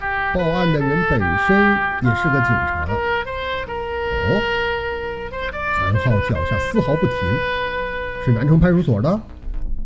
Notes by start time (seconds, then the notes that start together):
0.00 G4
0.37 B4
0.79 A4
1.19 G4
2.03 F4
2.88 A#4
3.25 C5
3.67 A#4
5.31 C5
5.52 D5
5.93 C5
6.10 B4
6.34 C5
6.74 B4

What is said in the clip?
报案的人本身也是个警察。哦，韩浩脚下丝毫不停，是南城派出所的？